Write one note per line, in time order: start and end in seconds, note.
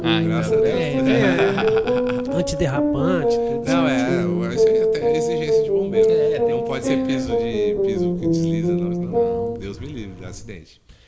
0.00 0.45 E3
0.48 0.70 A3
0.71 0.92 B3
0.92 1.36 C4
1.36 1.58 G3
1.60 1.82 A3
1.84 2.26 B3
2.26 2.71 C#4
2.74 2.97 D4
2.98 3.20 C4
3.20 3.65 A#3
3.65 4.06 C4
4.06 4.52 F3
4.54 5.00 A3
5.01 5.46 A#3
5.46 5.67 A3
5.67 5.90 G3
5.92 6.37 A3
6.37 6.82 A#3
6.83 7.28 C4
7.29 7.52 A#3
7.52 7.74 G#3
7.76 7.94 G3
7.94 8.17 F3
8.21 8.62 E3
8.62 9.07 F3
9.12 9.57 A#3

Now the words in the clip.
Ah, graças a Deus. Bem, é, antiderrapante, tudo Não, certinho. é, isso aí até é exigência de bombeiro. É, né? Não pode ser, ser piso né? de piso que desliza, não, senão não. Deus me livre, dá acidente.